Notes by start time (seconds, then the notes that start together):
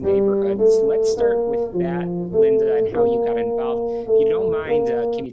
0.02 G3
0.58 A3
1.16 A#3
1.73 F3
2.32 A3
2.94 A#3
4.06 A3
4.67 A#3